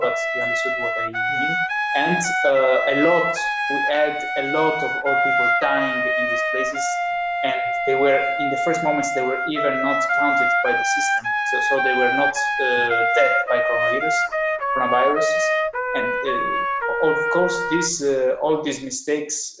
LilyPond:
\new Staff \with { instrumentName = "trumpet" } { \time 4/4 \tempo 4 = 107 e''2 fis''4 gis''4 | fis''8 e''4. gis''4 fis''4~ | fis''4 f''4 dis''2 | f''1~ |
f''4 e''4 f''4 g''4 | gis''4 g''4 gis''4 f''4 | dis''4 f''8 dis''8 cis''4 dis''4 | b'4 cis''4 ais'2 | }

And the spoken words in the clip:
but you understood what I yeah. mean. And uh, a lot, we had a lot of old people dying in these places and they were in the first moments they were even not counted by the system. So so they were not uh, dead by coronavirus coronaviruses. And uh, of course this uh, all these mistakes